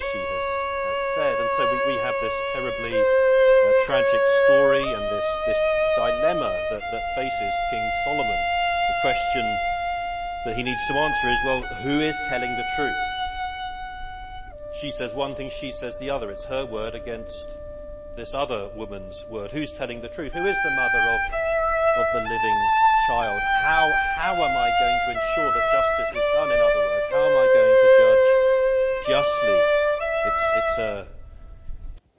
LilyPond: \new Staff \with { instrumentName = "violin" } { \time 4/4 \tempo 4 = 62 cis''2. c''4 | cis''4 dis''2 f''4~ | f''2. gis''4 | fis''2. d''4~ |
d''1~ | d''4 g''4 e''4 a''4 | g''4 f''4 e''4 d''4 | c''2 d''4 e''4 | }